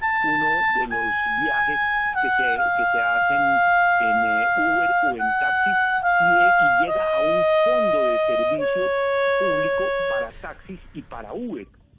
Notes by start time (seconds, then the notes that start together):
0.00 A5
0.89 G#5
2.14 F#5
2.56 F5
5.18 F#5
6.02 F5
6.86 D#5
8.58 C#5